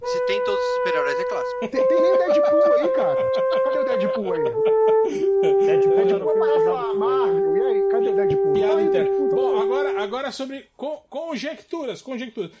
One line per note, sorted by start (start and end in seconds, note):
0.01 1.71 B4
1.72 2.26 C5
2.26 2.82 D5
2.82 4.23 C5
4.25 4.53 A#4
4.53 5.09 A4
5.10 6.21 G4
6.21 6.77 A4
6.78 10.17 G4